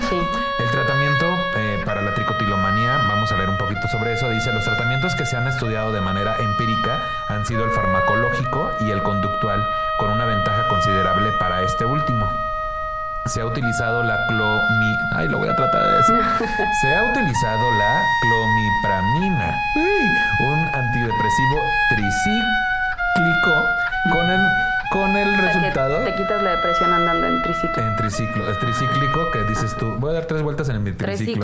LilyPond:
\new Staff \with { instrumentName = "oboe" } { \time 4/4 \tempo 4 = 64 cis''2 dis''2 | f''2 dis''2 | cis''4 dis''2.~ | dis''2~ dis''8 f''4.~ |
f''8 e''4 gis''4 ais''4.~ | ais''8 gis''2 ais''8 gis''8 fis''8~ | fis''8 f''4 fis''4 gis''4 e''8~ | e''2 dis''2 | }